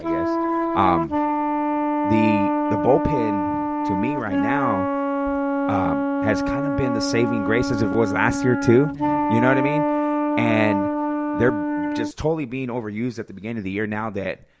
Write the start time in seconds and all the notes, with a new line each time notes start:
0.00 E4
1.06 D4
4.23 C#4
8.95 D4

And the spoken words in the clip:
I guess um, the the bullpen to me right now um, has kind of been the saving grace as it was last year too. You know what I mean? And they're just totally being overused at the beginning of the year now that